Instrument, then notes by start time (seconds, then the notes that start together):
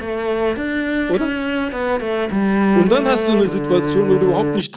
cello
0.00 A3
0.56 D4
1.17 C#4
1.71 B3
2.00 A3
2.31 G3
2.86 A3
3.45 D3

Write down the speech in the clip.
Oder? Und dann hast du eine Situation, wo du überhaupt nicht